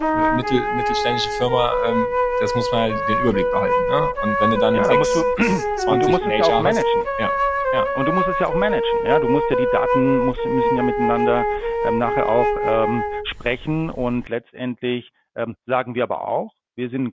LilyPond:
\new Staff \with { instrumentName = "flute" } { \time 4/4 \tempo 4 = 145 dis'4 gis'2~ gis'8 ais'8 | b'2. cis''4 | b'2 cis''4 b'4~ | b'4 ais'8 gis'8 fis'4 gis'4 |
ais'4 cis''4. c''8 cis''4~ | cis''8 b'8 ais'2 b'4~ | b'4 ais'4 gis'2 | ais'4 gis'2. | }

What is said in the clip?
mittel, mittelständische Firma, ähm, das muss man halt den Überblick behalten. Ne? Und wenn du dann ja, sechs, da musst du, 20 und du musst es ja auch managen. Hast, ja. Ja. Und du musst es ja auch managen. Ja, du musst ja die Daten muss, müssen ja miteinander ähm, nachher auch ähm, sprechen und letztendlich ähm, sagen wir aber auch, wir sind ein